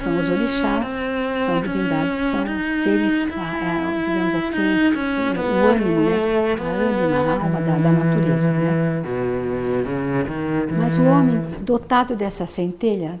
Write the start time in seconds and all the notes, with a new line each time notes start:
0.00 C#4
0.81 C4
1.66 C#4
2.46 D#4
3.29 E4
4.52 D#4
4.94 C#4
5.35 B3
5.78 A3
6.58 B3
7.40 E3
9.04 B2
9.85 C#3
10.27 D#3
10.69 E3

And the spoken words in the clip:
são os orixás, que são divindades, são seres, digamos assim, o, ânimo, né? A ânima, a alma da, da natureza, né? Mas o homem, dotado dessa centelha